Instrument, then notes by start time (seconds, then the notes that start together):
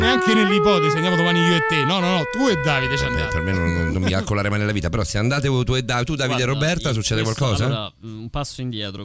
trumpet
0.00 F#4
0.48 G#4
0.95 A4
1.99 B4
3.94 C#5